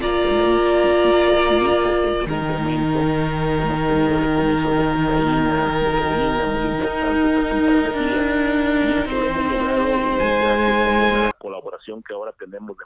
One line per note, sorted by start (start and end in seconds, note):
0.00 2.26 A#3
0.00 2.26 F4
0.00 2.27 D5
0.00 2.26 A#5
2.26 6.79 D#3
2.26 11.31 D#4
2.26 9.07 A#4
2.26 10.19 G5
6.83 7.93 D#4
7.93 9.05 D4
9.05 10.18 C4
9.05 11.31 C5
10.19 11.31 G#3
10.19 11.31 G#5